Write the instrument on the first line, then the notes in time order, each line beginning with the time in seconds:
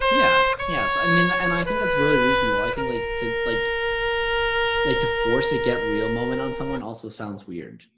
oboe
0.00 C5
0.58 C#5
1.65 B4
2.76 A#4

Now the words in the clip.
Yeah. Yes. I mean and I think that's really reasonable. I think like to like like to force a get real moment on someone also sounds weird.